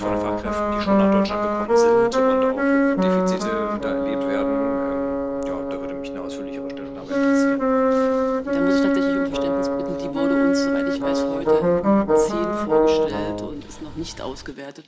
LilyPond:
\new Staff \with { instrumentName = "bassoon" } { \time 4/4 \tempo 4 = 142 gis,4 gis4 g4 gis4 | ais4 c'4 cis'4 fis4 | gis4 cis2.~ | cis1~ |
cis8. cis'4~ cis'16 c'2 | cis'2 cis2 | cis'2 cis4 dis8 f8 | g8 dis8 gis4 dis4 gis,4 | }